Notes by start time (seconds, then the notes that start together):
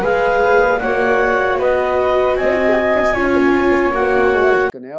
0.00 G#3 G#4 B4 F5
0.79 A#3 F#4 C#5 F#5
1.58 B3 B4 D#5
2.36 C4 D#5 G#5
3.13 C#4 F4 C#5
3.90 A#3 F#4 F#5